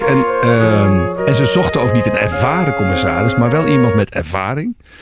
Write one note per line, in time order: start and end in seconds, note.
0.00 0.57 A#3
0.00 0.58 F4
0.00 0.27 A#4
0.00 1.13 C#5
0.27 0.55 C5
0.57 1.16 F3
0.57 1.16 G#4
0.57 1.72 C#5
1.15 1.73 F#3
1.15 1.72 A#4
1.15 2.31 D#5
1.72 2.30 G#3
1.72 3.45 G#4
1.72 2.31 C5
2.30 2.88 C#4
2.30 4.02 C#5
2.30 3.43 F5
2.89 3.46 C4
3.43 4.02 A#3
3.43 4.02 A#4
3.43 4.01 C#5